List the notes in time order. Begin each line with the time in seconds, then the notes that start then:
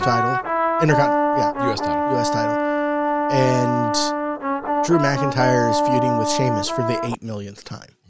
0.00 F#4
0.44 E4
0.88 D4
1.54 C#4
1.79 D4
4.40 C#4
4.66 D4
4.91 E4
5.13 C#4
5.35 D4
6.66 E4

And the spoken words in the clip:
title. title, Intercon, yeah, U.S. title. U.S. title, and Drew McIntyre is feuding with Sheamus for the eight millionth time.